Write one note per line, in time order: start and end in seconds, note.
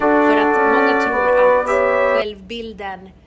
0.00 0.55 D4
0.00 1.66 F#4
0.00 1.11 A4
0.00 1.66 D5
0.55 1.10 C#4
1.11 2.22 B3
1.11 1.68 B4
1.66 2.21 G4
1.66 2.22 C#5
1.66 2.22 E5